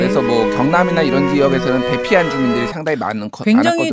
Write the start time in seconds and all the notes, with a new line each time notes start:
0.00 G#3 D#4 G#4 B4
0.34 B4
0.69 F#3 F#4 C#5
1.06 A#4
1.36 B3 B4 D#5
2.05 A#3 G#4 E5
2.41 G#3